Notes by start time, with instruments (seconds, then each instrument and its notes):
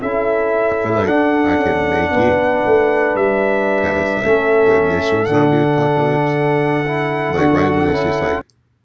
0.00 tuba C#4, trombone E4, horn A4, trumpet E5
1.05 tuba D4, trombone D4, trumpet F#5
1.57 tuba C#4
2.11 tuba B3, horn B4
2.65 tuba A3
3.15 tuba G3, trumpet E5
4.22 tuba A3, trombone C#4, horn A4
5.25 tuba D3, trombone D4, trumpet F#5
6.85 trombone E4
7.36 tuba D4, trombone F#4
7.90 tuba C#4, trombone E4